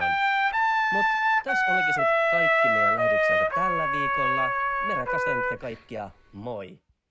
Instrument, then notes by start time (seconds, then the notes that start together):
trumpet
0.00 G5
0.52 A5
1.47 F#5
1.97 E5
2.97 D#5
3.51 C#5
5.06 B4